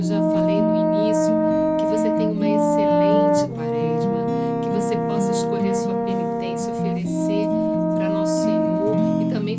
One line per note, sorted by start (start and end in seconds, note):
0.00 2.34 D#4
2.34 3.49 D4
3.49 7.02 A#3
7.04 9.39 D#4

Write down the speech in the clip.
eu já falei no início, que você tenha uma excelente quaresma, que você possa escolher sua penitência, oferecer para Nosso Senhor e também